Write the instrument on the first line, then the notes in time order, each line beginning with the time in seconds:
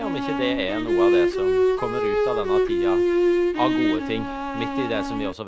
viola
0.00 C#4
0.68 D#4
0.87 F4
1.33 F#4
1.78 G#4
2.44 F#4
2.67 F4
3.54 D#4
3.98 C#4